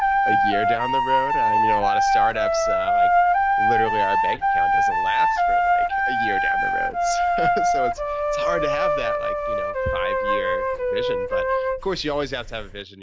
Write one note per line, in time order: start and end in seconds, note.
0.00 0.51 G5
0.51 0.77 F5
0.78 1.28 A#5
1.28 1.79 A5
1.80 2.32 G5
2.34 2.85 E5
2.85 3.33 F5
3.33 3.84 G5
3.84 4.36 A5
4.40 4.91 G5
4.91 5.36 A5
5.36 5.88 F5
5.89 6.91 G5
6.92 7.95 F5
7.96 9.74 D5
9.74 10.76 C5
10.77 11.28 B4
11.29 11.80 C5